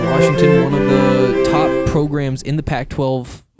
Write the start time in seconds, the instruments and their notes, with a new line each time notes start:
0.00 cello E3, viola G4, violin C5
0.34 cello F3, viola F4, violin A4
0.54 viola E4
0.67 cello G3, viola D4, violin G4 B4
1.30 cello C3, viola E4, violin C5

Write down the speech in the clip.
Washington, one of the top programs in the Pac-12